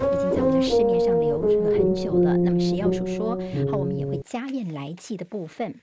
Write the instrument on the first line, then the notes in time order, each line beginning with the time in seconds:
tuba
0.00 C#4
0.36 C4
0.69 A#3
1.41 G#3
1.77 F#3
2.11 F3
2.83 F#3
3.53 C#3